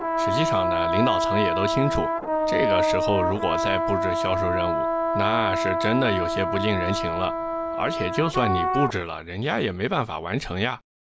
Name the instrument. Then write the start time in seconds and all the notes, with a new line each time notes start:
trombone
0.00 E4
2.23 D#4
3.34 E4
8.34 F#4